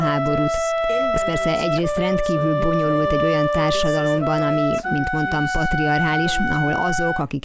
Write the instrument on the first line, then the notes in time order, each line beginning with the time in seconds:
clarinet
0.00 E5
1.81 D5
4.20 E5
4.82 F#5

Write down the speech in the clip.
háborút, ez persze egyrészt rendkívül bonyolult egy olyan társadalomban, ami, mint mondtam, patriarchális, ahol azok, akik